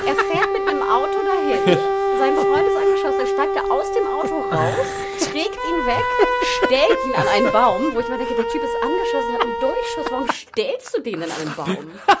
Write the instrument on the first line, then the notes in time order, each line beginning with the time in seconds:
violin
0.00 G4
5.56 B4
6.76 C5
7.94 A#4